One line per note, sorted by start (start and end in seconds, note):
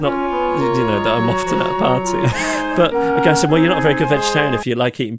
0.00 0.29 C#4
0.00 1.17 F4
0.00 2.29 C#5
0.00 0.59 G#5
0.30 0.58 B3
0.58 0.87 A#3
0.58 2.31 A#5
0.91 1.16 G#3
1.16 1.44 F#3
1.16 2.02 F#4
1.44 1.73 F3
1.76 2.33 F#3
2.02 2.31 F4
2.29 2.89 G#3
2.29 2.89 D#4
2.29 2.87 C5
2.29 2.89 G#5
2.89 3.46 A#3
2.89 3.47 C#4
2.89 3.47 A#4
2.89 3.48 F#5
3.47 4.05 C4
3.47 4.06 D#4
3.47 4.02 G#4
3.47 4.63 G#5
4.02 4.63 G#3
4.02 4.63 G#4
4.02 4.60 C5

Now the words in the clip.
Not you know that I'm often at a party, but a guy said, "Well, you're not a very good vegetarian if you like eating